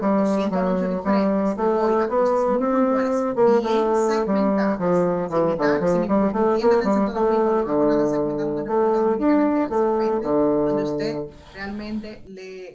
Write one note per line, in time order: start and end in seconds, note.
0.00 0.50 G3
0.50 1.02 F#3
1.04 1.56 G3
1.56 2.08 A3
2.08 2.59 B3
2.59 3.35 C4
3.35 3.61 A#3
3.63 4.26 A3
4.26 4.78 G3
4.78 5.29 F3
5.29 5.55 E3
5.57 5.80 D3
5.80 6.05 F3
6.08 6.32 G3
6.32 6.58 A3
6.61 6.83 A#3
6.83 7.09 G3
7.13 7.65 A3
7.65 8.67 D3
8.67 9.18 A3
9.18 9.69 D4
9.69 10.21 A3
10.23 11.26 D3